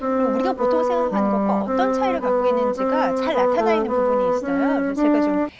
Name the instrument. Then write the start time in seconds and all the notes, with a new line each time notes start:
bassoon
0.00 C4
0.57 B3
1.10 G3
1.65 C4
2.19 B3
2.75 C4
3.33 B3
3.57 A3
3.87 B3
4.41 C#4
4.95 D4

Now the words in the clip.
그리고 우리가 보통 생각하는 것과 어떤 차이를 갖고 있는지가 잘 나타나 있는 부분이 있어요. 그래서 제가 좀